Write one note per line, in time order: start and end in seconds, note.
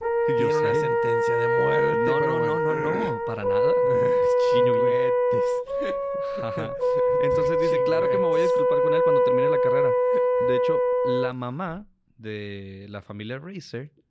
0.01 3.40 A#4
3.42 5.67 B4
5.67 6.79 C#5
6.79 11.32 B4